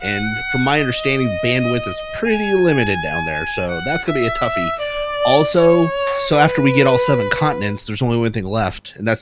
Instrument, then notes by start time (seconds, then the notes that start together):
violin
0.00 F#5
0.75 D#5
2.24 G#5
3.68 F#5
4.07 E5
4.78 D5
5.57 C#5
6.31 B4